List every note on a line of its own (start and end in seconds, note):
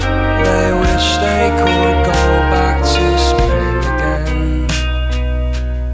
0.00 0.35 C4
0.00 1.39 D#4
0.00 0.70 G4
0.00 0.70 D#5
0.37 0.72 A#3
0.70 1.37 G#3
0.70 1.38 C5
0.70 2.08 F5
1.37 2.07 A#3
1.37 2.07 D4
1.37 3.47 A#4
2.07 2.77 D#3
2.07 2.77 D#4
2.07 2.78 G5
2.77 3.12 D3
2.77 3.83 F4
2.77 3.47 F5
3.14 3.49 D#3
3.47 4.18 F3
3.47 3.83 A4
3.47 4.17 C5
3.83 4.18 D#4
3.83 4.18 G4